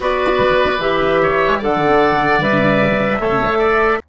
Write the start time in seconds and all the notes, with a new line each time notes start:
0.00 B3 F#4 B4 D5
0.78 E3 G4 E5
1.22 C#5
1.58 D3 A4 D5 F#5
2.40 G3 B4 E5
3.19 A3 A4 C#5
3.58 D5